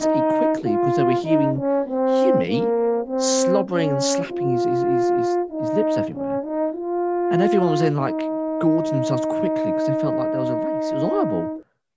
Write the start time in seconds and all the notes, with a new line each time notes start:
0.00 D#4
0.64 F4
1.23 D#4
1.55 C#4
1.85 C4
2.45 A#3
3.05 C4
3.67 C#4
4.29 F4
5.49 D#4
6.14 C#4
6.42 D#4
6.72 F4
7.94 D#4